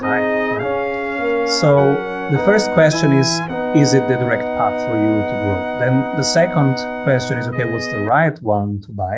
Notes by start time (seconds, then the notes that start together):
0.00 C4 D#4 G#4 D#5
0.59 C#4 F5
1.18 A#3 A#4
1.76 F#3 F#5
2.35 B3 D#4 B4
2.89 E3 E4 G#5
3.48 B3 D#4 F#5
7.52 G#4 D#5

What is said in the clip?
time, right? So the first question is is it the direct path for you to grow? Then the second question is, okay, what's the right one to buy?